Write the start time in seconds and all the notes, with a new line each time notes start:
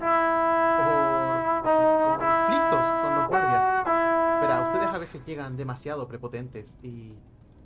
0.00 E4
1.64 D#4
2.19 E4
3.32 F#4
3.86 E4